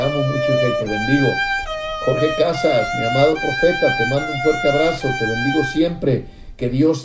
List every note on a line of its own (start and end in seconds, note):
0.00 0.83 D5
0.86 1.66 G5
1.66 2.49 D#5
2.53 3.34 F5
3.34 4.16 G5
4.16 4.99 F5
5.00 5.83 G5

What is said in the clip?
amo mucho, hija, y te bendigo. Jorge Casas, mi amado profeta, te mando un fuerte abrazo, te bendigo siempre, que Dios